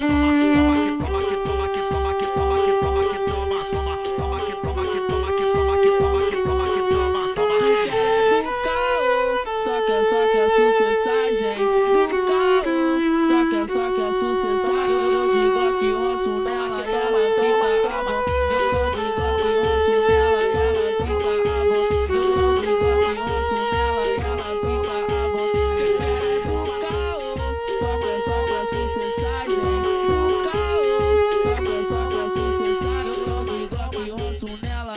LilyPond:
\new Staff \with { instrumentName = "violin" } { \time 4/4 \tempo 4 = 57 d'4 g'2.~ | g'8 fis'8 g'4 fis'4 gis'8 a'8 | b'4 a'2 g'8 fis'8 | e'4 fis'2. |
a'4 b'4 a'2 | gis'4 fis'8 gis'8 ais'4 gis'4~ | gis'2 ais'2 | fis'4 gis'4 fis'2 | }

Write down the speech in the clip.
toma, toma que toma, que toma, que toma, que toma, que toma, que toma, toma, toma que toma, que toma, que toma, que toma, que toma, que toma, toma. Porque ela é do caô, só quer, só quer sucessagem. Do caô, só quer, só quer sucessagem. Eu, eu de Glock roço nela e ela fica à vontade. Eu, eu de Glock roço nela e ela fica à vontade. Eu, eu de Glock roço nela e ela fica à vontade. Ela é do caô, só quer, só quer sucessagem. Do caô, só quer, só quer sucessagem. Eu, eu de Glock roço nela